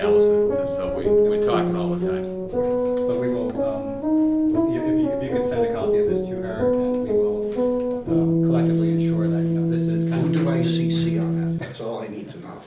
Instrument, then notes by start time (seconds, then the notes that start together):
tuba
0.01 G#3
0.49 C#4
1.03 G#3
1.52 F3
2.00 F#3
2.52 B3
3.56 C#4
4.02 D#4
4.54 E4
4.78 D#4
5.03 C#4
5.31 B3
5.54 A#3
5.81 G#3
6.08 F#3
6.59 B3
7.07 G#3
7.55 B3
8.06 E3